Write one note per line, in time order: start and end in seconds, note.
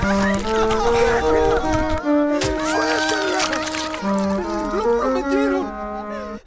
0.01 0.41 G3
0.42 0.81 A3
0.81 1.20 A#3
1.20 1.60 D#3
1.62 2.02 D#4
2.02 2.42 D4
2.42 4.01 D#4
4.01 4.41 G3
4.42 4.82 G#3
4.82 5.01 A#3
5.01 5.20 C4
5.20 5.60 C#4
5.60 6.38 G#3